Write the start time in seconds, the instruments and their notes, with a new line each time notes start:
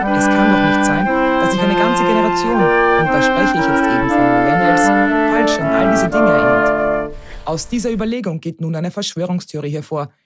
0.00 bassoon G3, clarinet D4, oboe B4, flute G5
1.04 bassoon C4, clarinet E4, oboe C5
1.54 bassoon F3, clarinet F4, flute A5
2.53 bassoon A#3, oboe D5, flute G5
3.04 bassoon C4, clarinet D#4, oboe C5
3.33 clarinet D4
3.54 bassoon C#4, clarinet E4, oboe A#4
3.82 oboe A4
4.08 bassoon D4, flute F5
4.58 bassoon F3, clarinet D4
4.83 bassoon G3
5.08 bassoon A3, flute E5
5.33 flute D5
5.57 bassoon A2, clarinet C#4, flute E5
5.82 oboe G4
6.09 bassoon D3, clarinet A3, oboe F4, flute D5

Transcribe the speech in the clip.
Es kann doch nicht sein, dass sich eine ganze Generation, und da spreche ich jetzt eben von Millennials, falsch an all diese Dinge erinnert. Aus dieser Überlegung geht nun eine Verschwörungstheorie hervor,